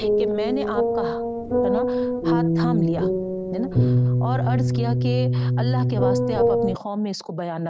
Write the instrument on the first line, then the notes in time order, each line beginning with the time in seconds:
tuba
0.00 G#3
0.74 A#3
1.50 B3
2.22 E3
2.99 F#3
3.74 B2
5.98 B3
6.36 A#3